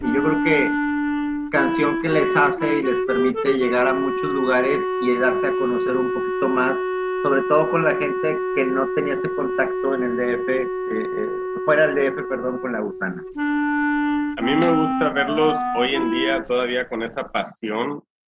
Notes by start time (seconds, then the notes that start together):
0.01 D4
1.52 E4
2.06 F#4
2.56 E4
2.81 F#4
3.05 G4
3.33 A4
3.45 G4
3.58 F#4
13.34 D4
14.37 C4
15.13 B3
15.26 A3
15.38 B3
15.91 E4